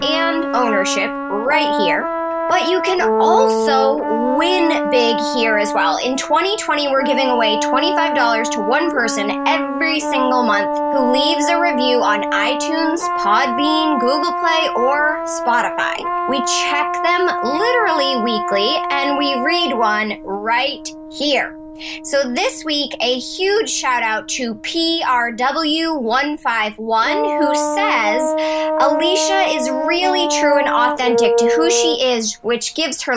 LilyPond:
\new Staff \with { instrumentName = "trombone" } { \time 4/4 \tempo 4 = 60 cis'4. d'8 e'4 a4 | d'2 e'4 d'4~ | d'4 cis'4 d'2~ | d'4 f'2 e'4 |
f'1 | dis'1~ | dis'2. d'4 | dis'2 d'4 ais4 | }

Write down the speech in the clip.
and ownership right here but you can also win big here as well. In 2020, we're giving away $25 to one person every single month who leaves a review on iTunes, Podbean, Google Play, or Spotify. We check them literally weekly and we read one right here. So this week, a huge shout out to PRW151 who says Alicia is really true and authentic to who she is, which gives her